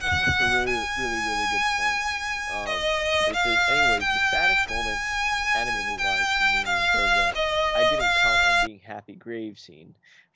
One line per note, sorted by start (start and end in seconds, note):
0.00 0.66 F#5
0.66 2.65 G#5
2.65 3.32 D#5
3.33 3.99 F5
4.00 4.66 G5
4.68 5.98 G#5
5.98 6.64 G5
6.65 7.32 F5
7.35 8.00 D#5
8.00 8.66 F5